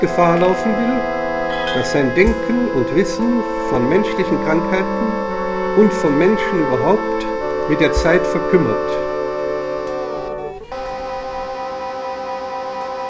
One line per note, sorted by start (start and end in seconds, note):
0.00 3.16 E3
0.00 2.11 B3
0.00 3.16 G#4
0.00 2.13 E5
2.13 5.27 E4
2.13 3.17 B4
3.16 4.22 A3
3.16 10.54 A4
3.16 7.38 C#5
4.26 5.27 G3
5.27 6.32 F#3
5.27 6.32 F#4
6.33 7.36 A3
6.33 6.87 G4
6.87 7.37 E4
7.36 10.52 D3
7.36 10.53 F#4
7.36 10.55 D5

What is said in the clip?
Gefahr laufen will, dass sein Denken und Wissen von menschlichen Krankheiten und vom Menschen überhaupt mit der Zeit verkümmert.